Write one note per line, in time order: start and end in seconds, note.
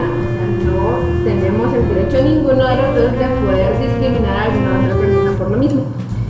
0.00 2.67 F4
2.67 3.12 D4
3.14 3.59 C4
3.60 4.48 A#3
4.48 4.90 C4
4.90 5.34 G4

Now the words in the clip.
O sea, no tenemos el derecho ninguno de los dos de poder discriminar a alguna otra persona por lo mismo.